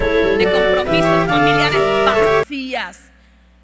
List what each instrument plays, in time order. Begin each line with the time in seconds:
0.00 tuba A3, cello E4, viola A4, clarinet C#5
0.22 tuba G3
0.39 tuba F#3, cello F#4, clarinet D5
0.85 tuba E3, cello G4, viola B4, clarinet E5
1.04 viola C#5
1.25 tuba D3, cello A4, viola D5, clarinet F5
1.70 tuba G3, cello A#4, clarinet E5
2.11 tuba A3, cello A4, viola C#5
2.25 cello G4